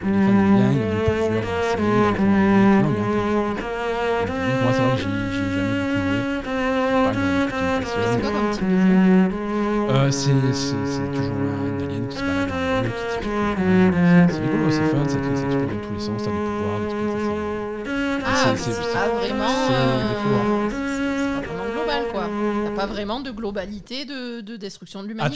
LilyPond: \new Staff \with { instrumentName = "cello" } { \time 4/4 \tempo 4 = 84 g4 a4 ais8 gis8 g4 | gis4 ais4 c'4 cis'4~ | cis'4 c'4 cis'8 c'8 ais8 gis8 | fis4 gis4 cis2~ |
cis4 cis'8 c'8 ais8 gis8 fis8 f8 | dis4 cis4 gis2~ | gis4 cis'8 c'8 ais4 c'4 | gis4 cis'4 ais4 gis4 | }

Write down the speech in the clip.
Les fans aiment bien. Il y en a eu plusieurs dans la série. Là, ils font un remake. Non, il y a un public pour ça. Il y a un public. Moi, c'est vrai que j'y ai jamais beaucoup joué. C'est pas le genre de truc qui me passionne. C'est quoi mais- comme type de jeu? Euh, c'est, c'est, c'est- tu joues un alien qui se balade dans les rues et qui tire sur tous les humains. C'est, rigolo, c'est fun, ça, ça explose dans tous les sens, t'as des pouvoirs, des trucs comme ça. C'est, Ah, mais c'est pas vraiment. C'est euh, c'est pas vraiment global quoi. T'as pas vraiment de globalité de, de destruction de Ah, l'humanité.